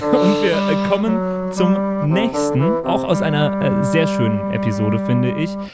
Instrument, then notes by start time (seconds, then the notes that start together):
bassoon
0.00 D3
0.50 G3
1.06 F#3
1.55 G3
2.09 C3
2.31 D3
2.58 E3
2.82 C3
3.11 G3